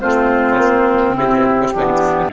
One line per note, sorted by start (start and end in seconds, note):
0.00 0.56 A3
0.00 1.74 C4
0.00 1.15 F4
0.00 1.15 C5
0.56 1.14 A#3
1.15 1.74 C4
1.15 1.73 E4
1.15 2.29 G4
1.73 2.29 E3
1.73 2.29 B3
1.73 2.29 D4